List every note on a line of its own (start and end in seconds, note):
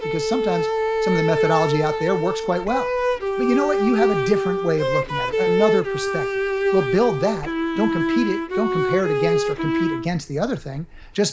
0.00 2.65 A4
2.67 3.20 B4
3.20 4.78 G4
4.78 5.04 C5
5.08 5.31 B4
5.31 5.84 A4
5.84 7.43 G4
7.45 8.49 E4
8.49 9.02 F#4
9.02 9.56 G#4
9.57 10.10 E4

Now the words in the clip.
because sometimes some of the methodology out there works quite well. But you know what? You have a different way of looking at it, another perspective. We'll build that. Don't compete it, don't compare it against or compete against the other thing. Just